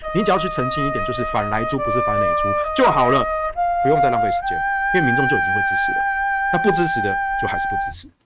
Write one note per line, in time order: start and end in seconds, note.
0.02 1.77 D#5
1.77 2.63 D5
2.63 3.51 D#5
3.54 4.41 F5
4.41 7.94 G5